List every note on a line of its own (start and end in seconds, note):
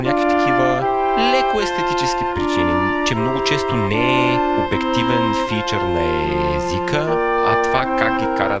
0.00 0.78 D4
0.00 0.77 F4
0.00 0.81 D5
0.00 0.80 F5
0.77 1.56 E4
0.77 1.55 G4
0.77 2.35 C5
0.77 1.58 G5
1.57 3.12 F4
1.57 2.35 F4
1.57 2.33 A5
2.33 3.12 D4
2.33 3.13 D5
2.33 3.89 A#5
3.12 3.90 E4
3.12 3.92 G4
3.12 7.04 C5
3.90 4.68 D4
3.90 4.69 F4
3.90 4.69 A5
4.69 5.47 C4
4.69 5.47 E4
4.69 5.48 A#5
5.47 6.23 F4
5.47 7.81 F4
5.47 7.05 A5
6.23 7.01 F3
7.05 7.78 A#3
7.05 7.83 D5
7.05 8.56 G5
7.78 8.56 C4
7.78 8.56 E4
7.84 8.20 C5
8.20 8.56 A#4